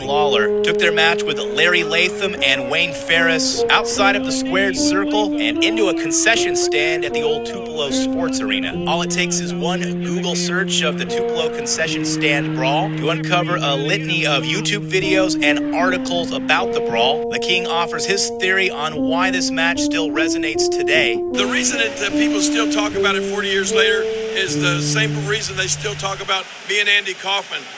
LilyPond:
\new Staff \with { instrumentName = "tuba" } { \time 4/4 \tempo 4 = 76 gis2. cis'4 | c'8 ais8 c'4 d'4 e'4 | f'4 ais4 c'4 f4~ | f2 ais4 dis4~ |
dis2. dis'8 d'8 | c'4 ais2. | c'4 d'8 e'8 f'4 b8 cis'8 | d'4 g4 a4 d4 | }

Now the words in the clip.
Lawler took their match with Larry Latham and Wayne Farris outside of the squared circle and into a concession stand at the old Tupelo Sports Arena. All it takes is one Google search of the Tupelo concession stand brawl to uncover a litany of YouTube videos and articles about the brawl. The King offers his theory on why this match still resonates today. The reason that people still talk about it 40 years later is the same reason they still talk about me and Andy Kaufman.